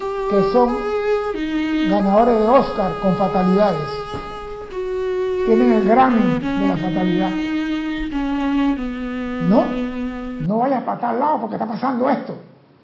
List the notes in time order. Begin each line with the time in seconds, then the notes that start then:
0.00 G4
0.67 G#4
1.34 D#4
1.99 G#4
4.71 F#4
6.07 B3
6.41 C#4
6.75 D#4
8.11 C#4
8.76 B3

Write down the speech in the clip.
que son ganadores de Oscar con fatalidades. Tienen el Grammy de la fatalidad. No, no vayas para tal lado porque está pasando esto.